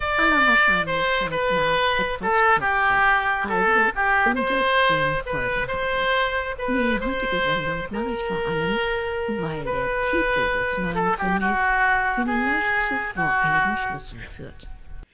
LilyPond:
\new Staff \with { instrumentName = "oboe" } { \time 4/4 \tempo 4 = 137 d''2 c''4 b'4~ | b'4 a'4 g'2 | a'4 g'4 c''2 | b'4 c''2 b'4 |
c''2 ais'2~ | ais'2 b'2~ | b'4 a'8 g'8 fis'2 | gis'2 fis'2 | }